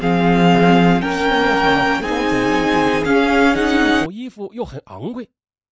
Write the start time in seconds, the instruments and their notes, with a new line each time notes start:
0.00 cello F3, viola C4, violin G#4 F5
1.01 cello A#3, viola C#4, violin A#4 G5
2.01 cello C4, viola D#4, violin G#4 G#5
3.04 cello C#4, viola C#4, violin F5
3.54 viola D#4, violin F#5